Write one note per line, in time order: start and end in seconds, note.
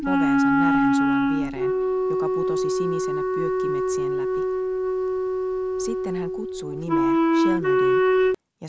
0.00 1.52 C#4
1.52 6.83 F#4
6.86 7.60 E4
7.60 8.34 F#4